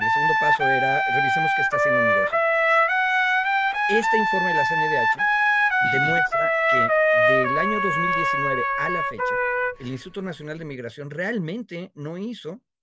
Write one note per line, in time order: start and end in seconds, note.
0.00 0.57 A5
0.59 1.71 G5
1.71 2.29 D5
2.31 2.88 E5
2.88 3.44 F#5
3.44 3.73 G5
3.73 4.02 G#5
4.02 5.16 A5
5.17 5.70 G#5
5.70 6.27 F#5
6.31 6.88 E5
6.88 7.44 D#5
7.44 9.15 C#5
9.18 9.75 B4